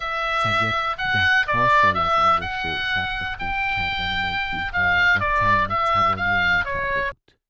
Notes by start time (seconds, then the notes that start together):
0.00 E5
0.98 F#5
1.46 D5
1.94 E5
2.40 F#5
3.39 G5
4.72 F5
5.20 D5
5.69 E5
6.16 F5
6.64 C#5